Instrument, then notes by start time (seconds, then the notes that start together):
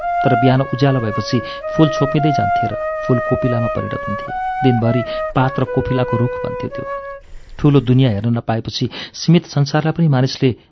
flute
0.00 F5
0.56 C#5
1.61 D#5
2.16 F5
2.69 D#5
3.76 C#5
4.27 F#5
4.81 E5
5.05 D#5
5.37 C#5
5.65 B4
6.69 C#5